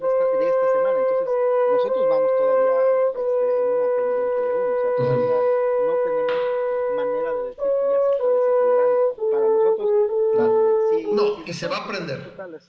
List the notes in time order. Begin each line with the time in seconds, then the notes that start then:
0.00 C5
1.26 B4
1.88 C5
3.15 B4
7.58 C#5
8.19 B4
9.17 A4
9.79 G#4
10.08 A4
11.03 G#4